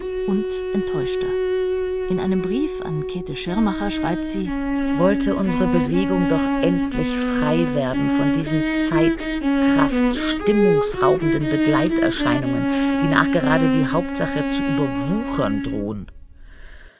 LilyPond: \new Staff \with { instrumentName = "viola" } { \time 4/4 \tempo 4 = 121 fis'1~ | fis'2. dis'4~ | dis'4 cis'2 b4 | cis'2 b2 |
cis'4 dis'4 e'8 dis'8 cis'4 | b8 dis'8 gis'4 fis'8 e'8 dis'4 | e'8 d'8 cis'2 c'4 | cis'1 | }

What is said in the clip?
und enttäuschter. In einem Brief an Käthe Schirmacher schreibt sie: Wollte unsere Bewegung doch endlich frei werden von diesen Zeit, Kraft, stimmungsraubenden Begleiterscheinungen, die nachgerade die Hauptsache zu überwuchern drohen.